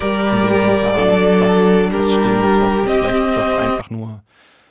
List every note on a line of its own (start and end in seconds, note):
0.00 0.97 G3
0.00 0.93 G4
0.00 0.93 A#4
0.00 1.90 D5
0.95 1.90 F#3
0.95 2.84 D4
0.95 1.90 A4
1.90 2.85 G3
1.90 3.81 G4
1.90 2.86 A#4
2.84 3.79 C4
2.84 3.80 C4
2.84 3.81 D#5